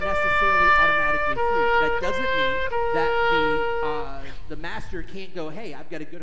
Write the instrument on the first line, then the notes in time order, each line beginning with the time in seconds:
oboe
0.00 D5
1.36 A#4
2.01 C5
2.70 A#4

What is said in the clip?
necessarily automatically free. That doesn't mean that the, uh, the master can't go, hey, I've got a good